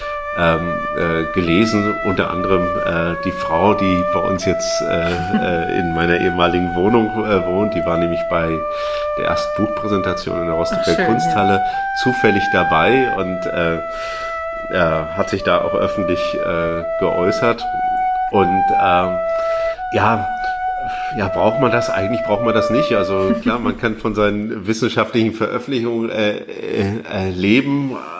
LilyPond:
\new Staff \with { instrumentName = "flute" } { \time 4/4 \tempo 4 = 82 d''2 e''4 d''4 | cis''4 d''4 e''4 fis''4~ | fis''2 e''4. d''8~ | d''2 e''4 fis''4 |
g''2 e''2~ | e''4 d''2 e''4 | fis''4 g''4 e''4 fis''4~ | fis''4 e''4. d''4. | }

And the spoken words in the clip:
ähm, äh, gelesen, unter anderem äh, die Frau, die bei uns jetzt äh, äh, in meiner ehemaligen Wohnung äh, wohnt, die war nämlich bei der ersten Buchpräsentation in der Rostocker Ach, Kunsthalle ja. zufällig dabei und äh, äh, hat sich da auch öffentlich äh, geäußert und äh, ja, ja, braucht man das? Eigentlich braucht man das nicht. Also klar, man kann von seinen wissenschaftlichen Veröffentlichungen äh, äh, äh, leben.